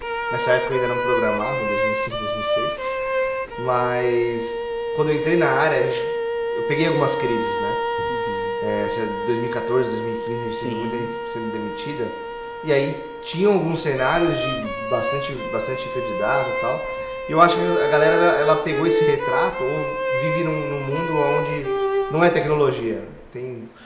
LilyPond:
\new Staff \with { instrumentName = "violin" } { \time 4/4 \tempo 4 = 86 ais'4 b'4 c''4 d''4 | c''4 ais'2.~ | ais'1~ | ais'1~ |
ais'1 | dis''4 cis''4 c''2~ | c''4 a'4.~ a'16 gis'16 a'8 b'8 | c''2 b'4 g'4 | }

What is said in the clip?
Nessa época eu ainda não programava, em 2005, 2006. Mas quando eu entrei na área, a gente- eu peguei algumas crises, né? É, se é 2014, 2015, a gente teve Sim. muita gente sendo demitida. E aí tinham alguns cenários de bastante, bastante candidato e tal. E eu acho que a galera ela, pegou esse retrato ou vive num, num mundo onde não é tecnologia. Tem